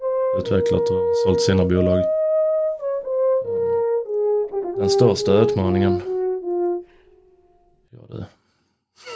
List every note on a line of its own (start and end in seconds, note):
0.00 0.43 C5
0.43 1.71 A#4
1.73 2.79 D#5
2.79 3.01 C#5
3.03 3.44 C5
3.44 4.05 A#4
4.05 4.48 G#4
4.51 4.62 G4
4.63 4.73 F4
4.73 5.15 G4
5.15 5.58 G#4
5.60 6.02 F4
6.02 6.41 F#4
6.41 6.84 F4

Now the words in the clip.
utvecklat och sålt sina bolag. Ehm, den största utmaningen, ja det,